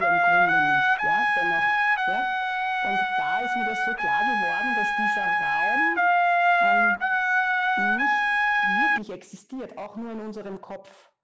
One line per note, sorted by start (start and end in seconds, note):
0.00 0.47 F5
0.47 0.97 F#5
0.98 1.96 G#5
1.96 3.96 F#5
3.97 5.96 G#5
5.96 6.96 F5
7.00 7.98 F#5
7.98 8.98 G#5